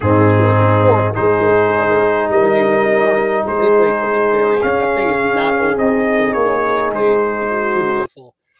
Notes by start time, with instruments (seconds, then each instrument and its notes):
0.00 tuba G#2, trombone C4, horn D#4, trumpet G#4
1.13 tuba G#3, trombone D#4, horn G#4, trumpet C5
2.28 tuba G3, horn A#4, trumpet D#5
3.44 tuba G#3, horn G#4, trumpet C5
4.62 trombone C#4, tuba C#4, trumpet F5
5.76 tuba C4, trombone D#4, trumpet D#5
6.32 tuba A#3, trumpet C#5
6.91 tuba G#3, trumpet C5
7.50 horn F#4